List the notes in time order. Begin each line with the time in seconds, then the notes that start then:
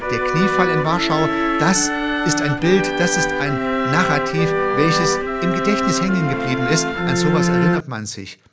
0.00 B3 F#4 B4 D5
0.84 C#4 E4 A4 E5
1.73 D4 F#5
2.58 B3 G4 G5
3.45 C4 E5
4.34 G3 B3 D5
5.21 C4 E5
6.07 A3 F4 F5
6.95 F3 F4 A4